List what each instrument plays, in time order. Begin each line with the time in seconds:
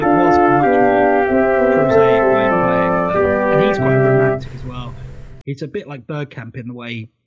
0.00 tuba D4, horn F4, trumpet A4, flute F5
0.62 tuba B3, horn D4, trumpet G4
1.25 horn C4, tuba C4, flute E5
1.57 tuba B3
1.89 tuba A3, trumpet A4
2.21 tuba G3
2.50 tuba F3, flute D5
3.14 tuba G3, horn B3, trumpet G4
3.77 tuba C3, horn G3, flute E5